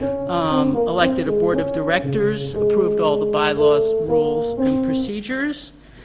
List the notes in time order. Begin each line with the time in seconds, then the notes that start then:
0.00 C#4
0.51 C4
0.74 A#3
1.00 C4
1.26 G#3
1.53 C#4
2.03 C#3
2.54 G#3
3.56 A3
4.08 A#3
4.57 C4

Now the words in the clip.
um, elected a board of directors, approved all the bylaws, rules, and procedures.